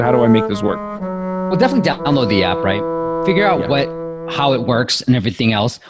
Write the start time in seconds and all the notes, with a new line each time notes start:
0.00 A3
0.51 G#3
0.99 F#3
1.95 E3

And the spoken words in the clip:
How do I make this work? Well, definitely download the app, right? Figure out Yeah. what how it works and everything else.